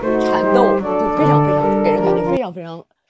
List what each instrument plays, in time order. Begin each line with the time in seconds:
0.00 double bass A3, horn D#4, saxophone F#4, flute C5
0.39 double bass G3, saxophone G4
0.78 double bass F#3, horn D4, saxophone A4, flute D5
1.20 double bass D3
1.59 double bass G3, flute A#4
1.98 double bass F3, saxophone G4
2.21 saxophone F4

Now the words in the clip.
缠斗，就非常非常给人感觉非常非常